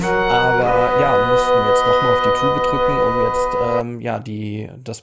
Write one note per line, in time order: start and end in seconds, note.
0.00 0.65 F#3
0.00 3.81 F#4
0.00 0.64 A#4
0.00 0.65 F#5
0.65 3.81 B3
0.65 3.81 B4
0.65 3.81 D#5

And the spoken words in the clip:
aber ja, mussten jetzt nochmal auf die Tube drücken, um jetzt ähm, ja die das